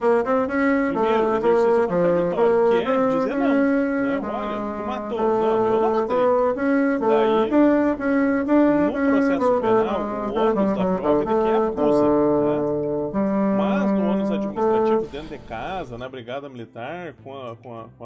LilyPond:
\new Staff \with { instrumentName = "bassoon" } { \time 4/4 \tempo 4 = 128 ais8 c'8 cis'4 a4 ais4 | f4 ais4 c'4 cis'4~ | cis'4 gis2 a4~ | a4 b4 cis'4 a4 |
d'4 cis'4 d'4 cis'4 | b8 a8 gis4 a8 g8 fis8 d8 | a4 d2. | g2. a4 | }